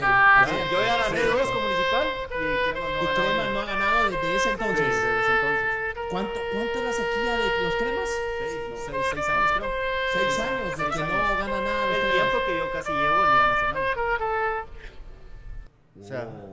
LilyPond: \new Staff \with { instrumentName = "oboe" } { \time 4/4 \tempo 4 = 131 g'4 c''4. b'8 c''4~ | c''4 b'4 c''2 | d''4 c''4 a'2~ | a'4 ais'2.~ |
ais'2.~ ais'8 c''8 | d''4 c''2~ c''8 d''16 e''16 | d''4 c''2. | d''2 c''8 ais'8 a'4 | }